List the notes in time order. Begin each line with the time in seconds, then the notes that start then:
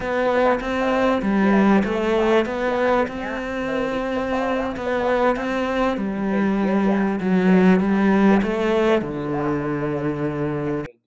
0.00 B3
0.60 C4
1.21 G3
1.84 A3
2.45 B3
3.07 C4
4.76 B3
5.36 C4
5.97 G3
7.20 F#3
7.79 G3
8.42 A3
9.01 D3